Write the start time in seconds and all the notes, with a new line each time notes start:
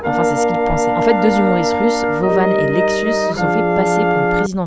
0.00 A#3 D4 A#4 F5
2.22 G3 D#4 D#5
3.36 F3 D4 G#4 F5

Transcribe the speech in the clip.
Enfin, c'est ce qu'il pensait. En fait, deux humoristes russes, Vovan et Lexus, se sont fait passer pour le président